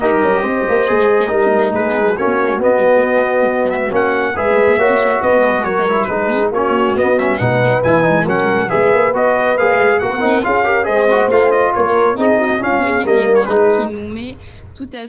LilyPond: <<
  \new Staff \with { instrumentName = "trumpet" } { \time 4/4 \tempo 4 = 138 dis''1 | b'4 cis''4 dis''2~ | dis''8 e''8 fis''4 e''2 | dis''4 cis''4 b'4 cis''4 |
dis''8 e''8 fis''4 gis''4 fis''4 | e''4 dis''4 f''4 fis''4 | f''4 dis''4 f''8 dis''8 cis''4 | dis''4 f''4 dis''8. cis''16 b'4 | }
  \new Staff \with { instrumentName = "horn" } { \time 4/4 ais'4 c''2 ais'4 | gis'4 fis'2.~ | fis'2 b'4 cis''4 | b'4 ais'4 gis'4 fis'4~ |
fis'4 b'2 ais'4 | b'2. ais'4 | gis'8 ais'8 c''2 ais'4 | gis'8 fis'8 f'8 gis'8 ais'4 gis'4 | }
  \new Staff \with { instrumentName = "trombone" } { \time 4/4 g'2 gis'4 dis'4~ | dis'4 cis'4 b2~ | b4 cis'4 gis'4 fis'4~ | fis'4. e'8 dis'4 cis'4 |
b8 cis'8 dis'4 e'8 dis'8 cis'4 | gis'4 fis'4 gis'4 fis'8 dis'8 | f'8 g'8 gis'8 fis'8 f'2 | dis'4 cis'4 ais4 dis'4 | }
  \new Staff \with { instrumentName = "tuba" } { \time 4/4 dis'8 cis'8 c'8 ais8 gis4 g4 | gis4 ais4 b2~ | b4 ais4 gis4 ais4 | b4 fis4 gis4 ais4 |
b4 b,4 e4 fis4 | gis8 ais8 b4 ais8 gis8 ais8 c'8 | cis'4 gis4 a4 ais4 | c'4 cis'4 g4 gis4 | }
>>